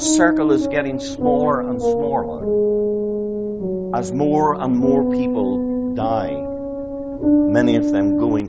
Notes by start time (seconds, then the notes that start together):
0.00 D#4
0.58 C#4
1.20 B3
1.80 A#3
2.41 G#3
3.59 F#3
4.79 B3
6.00 C#4
7.22 D4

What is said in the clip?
circle is getting smaller and smaller as more and more people die, many of them going